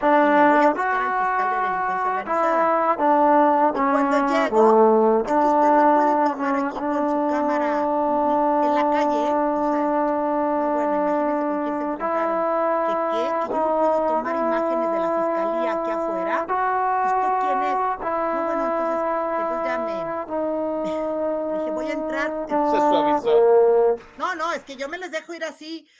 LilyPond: \new Staff \with { instrumentName = "trombone" } { \time 4/4 \tempo 4 = 80 d'4 fis'2 e'4 | d'4 cis'4 a4 d'4~ | d'8 cis'8 d'2.~ | d'1 |
e'2 dis'4 e'4~ | e'2 fis'2 | e'2. dis'4~ | dis'2 d'4 ais4 | }